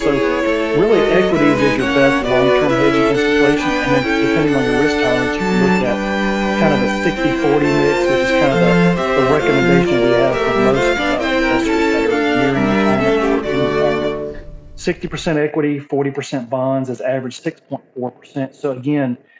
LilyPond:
<<
  \new Staff \with { instrumentName = "violin" } { \time 4/4 \tempo 4 = 134 cis''2 dis''4 e''8 gis''8 | fis''4 d''4 e''4 fis''4 | g''2 fis''2 | a''4 g''2.~ |
g''4 a''4 g''4 f''4 | e''4 f''4 d''4 e''4 | f''4 g''4 a''4 f''4 | e''2 d''2 | }
  \new Staff \with { instrumentName = "violin" } { \time 4/4 gis'4 a'2 b'4 | cis''4 b'4. a'4. | b'4 a'2.~ | a'4 b'2. |
c''1~ | c''2 ais'2 | c''8 d''8 c''8 ais'8 a'2 | ais'4 a'8 g'8 fis'2 | }
  \new Staff \with { instrumentName = "viola" } { \time 4/4 e'2 fis'4 e'8 dis'8 | cis'4 fis'4 e'4 d'4~ | d'4 e'4 d'2~ | d'1 |
e'4 f'4. e'8 a'4 | g'4 f'2 g'4 | f'8 d'8 e'2 d'4~ | d'4 cis'4 a2 | }
  \new Staff \with { instrumentName = "cello" } { \time 4/4 cis'8 b8 a4 gis8 fis8 gis4 | ais4 b4 cis'4 d'4 | b4 cis'4 d'2 | fis4 g2. |
c'8 ais8 a8 ais8 c'4 f4 | c'4 a8 f8 ais4 a8 g8 | a8 b8 c'4 cis'4 d'4 | g4 a4 d2 | }
>>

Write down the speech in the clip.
So really equities is your best long-term hedge against inflation. And then depending on your risk tolerance, you can look at kind of a 60-40 mix, which is kind of the the recommendation we have from most uh, investors that are nearing retirement or in retirement 60% equity 40% bonds is average 6.4% so again